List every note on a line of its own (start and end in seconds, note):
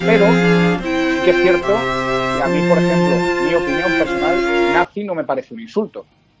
0.00 0.78 F3
0.00 0.41 C4
0.00 0.78 G#4
0.00 0.81 F5
0.41 0.81 D4
0.78 1.59 C4
0.78 1.21 E4
0.78 4.43 C5
0.78 1.62 G5
1.21 1.61 F4
1.62 2.43 C3
1.62 2.44 G4
1.62 2.43 E5
2.44 3.24 F3
2.44 3.85 F4
2.44 3.65 A5
3.24 4.04 F4
3.66 4.05 G5
3.85 4.06 E4
4.04 4.85 C#4
4.04 4.85 F4
4.04 4.85 F5
4.46 4.85 A#4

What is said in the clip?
Pero sí que es cierto que a mí, por ejemplo, mi opinión personal, nazi no me parece un insulto.